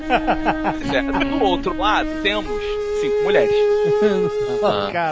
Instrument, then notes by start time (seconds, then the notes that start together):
viola
0.00 D#4
0.81 C#4
1.64 D#4
2.44 G#4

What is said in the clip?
É, do outro lado, temos cinco mulheres. Ah.